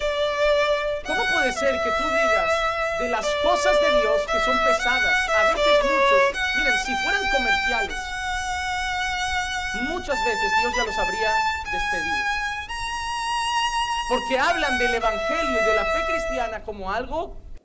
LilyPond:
\new Staff \with { instrumentName = "violin" } { \time 4/4 \tempo 4 = 116 d''2 fis''4 e''4~ | e''2~ e''16 d''4.~ d''16~ | d''16 e''4 fis''4 e''8 d''8 cis''8.~ | cis''16 fis''4 g''2 fis''8.~ |
fis''2.~ fis''8 a''8~ | a''8. b''16 a''4. gis''4.~ | gis''8 ais''2.~ ais''8 | fis''4 e''2. | }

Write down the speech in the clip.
¿Cómo puede ser que tú digas de las cosas de Dios que son pesadas? A veces muchos, miren, si fueran comerciales, muchas veces Dios ya los habría despedido. Porque hablan del Evangelio y de la fe cristiana como algo